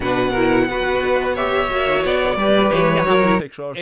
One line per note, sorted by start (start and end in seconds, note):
0.00 0.68 B2
0.00 0.34 D4
0.00 0.30 B4
0.00 1.36 F#5
0.30 0.69 E4
0.30 0.64 A#4
0.68 1.70 B3
0.68 1.36 F#4
0.68 1.34 B4
1.34 1.68 G4
1.34 2.36 C#5
1.34 2.04 E5
1.68 2.04 A#3
1.68 2.37 F#4
2.04 2.36 B3
2.04 2.72 D5
2.36 2.70 G3
2.36 3.04 G4
2.36 3.07 B4
2.71 3.06 E3
2.71 3.40 C#5
3.04 3.40 F#3
3.04 3.21 F#4
3.04 3.40 A#4
3.23 3.40 E4